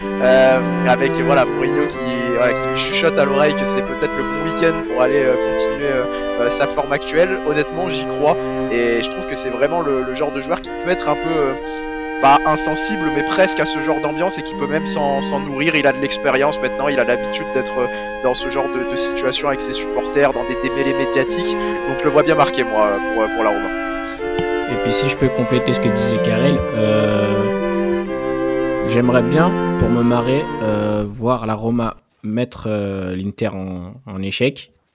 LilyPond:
<<
  \new Staff \with { instrumentName = "violin" } { \time 4/4 \tempo 4 = 62 b'2 e''4 d''4 | e''4 c''4 d''4 dis''4~ | dis''2. f''4 | g''2. ais''4 |
gis''1~ | gis''4 ais''4 gis''4 g''4~ | g''4 f''4 e''4 d''4~ | d''4 c''4 a'4 ais'4 | }
  \new Staff \with { instrumentName = "violin" } { \time 4/4 g'2 c''4 b'4~ | b'4 a'4 g'2~ | g'2. ais'4~ | ais'1 |
c''2. cis''4 | gis'4 cis''4 c''2 | e''4 a'8 b'8 c''2 | b'4 g'4 f'2 | }
  \new Staff \with { instrumentName = "viola" } { \time 4/4 d'4 e'8 f'8 g'2 | e'2 d'4 c'4~ | c'2. f'4 | dis'1~ |
dis'2. f'4 | dis'4 f'2~ f'8 e'8~ | e'4 f'8 g'8 a'2 | g'8 f'8 e'4 c'4 ais4 | }
  \new Staff \with { instrumentName = "cello" } { \time 4/4 g8 f8 e8 d8 c4 g4 | gis4 a4 b4 c'4 | c4 c'2 d'4 | dis'2. g4 |
gis2. cis'4 | c'4 ais4 gis8 ais8 c'4 | cis'4 d'4 a8 g8 f8 d8 | g4 c4 f4 d4 | }
>>